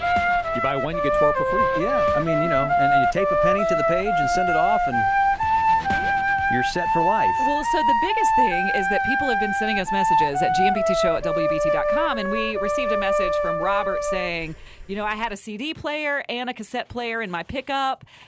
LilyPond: \new Staff \with { instrumentName = "flute" } { \time 4/4 \tempo 4 = 134 f''4 e''4 d''4 c''4 | d''4 e''4 f''4 d''4 | e''4 f''2 g''4 | a''4 g''2 a''4~ |
a''4 ais''4 a''4 g''4~ | g''2 a''4 fis''4 | e''4 d''2 cis''4 | d''1 | }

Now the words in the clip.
You buy one, you get 12 for free. yeah, I mean, you know, and, and you tape a penny to the page and send it off, and you're set for life. Well, so the biggest thing is that people have been sending us messages at gmbtshow at wbt.com, and we received a message from Robert saying, you know, I had a CD player and a cassette player in my pickup.